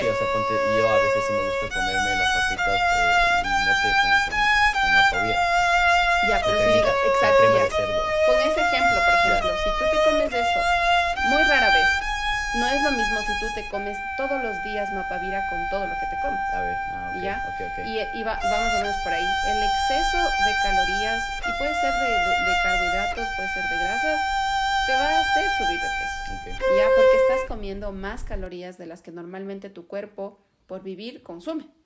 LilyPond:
\new Staff \with { instrumentName = "violin" } { \time 4/4 \tempo 4 = 70 cis''2 fis''4 f''4 | g''4 gis''8 g''8 f''4. dis''8 | cis''4 dis''4 f''4 dis''4 | f''4 g''4 gis''2 |
g''1~ | g''4. f''8 g''2~ | g''4 f''2 g''4~ | g''2. c''4 | }